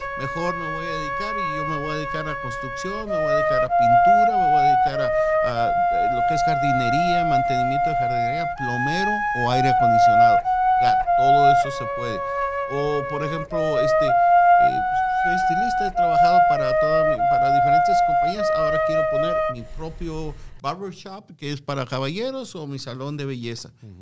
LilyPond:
\new Staff \with { instrumentName = "flute" } { \time 4/4 \tempo 4 = 98 cis''1~ | cis''4 dis''4 f''4 fis''4 | dis''4 f''2.~ | f''2 gis''4. fis''8 |
f''4 fis''4 f''4 cis''4~ | cis''2 dis''4 f''4 | fis''2 f''4 dis''4 | f''2 dis''2 | }